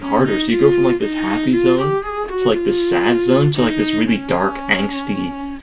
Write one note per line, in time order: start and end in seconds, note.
0.00 0.25 C#4
0.25 0.49 D#4
0.49 1.00 F4
1.01 1.52 D#4
1.52 1.78 F4
1.78 2.03 G4
2.03 2.28 G#4
2.28 2.51 F#4
2.51 3.53 F4
3.56 4.05 D#4
4.05 5.58 C#4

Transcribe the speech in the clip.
harder. So you go from like this happy zone to like this sad zone to like this really dark angsty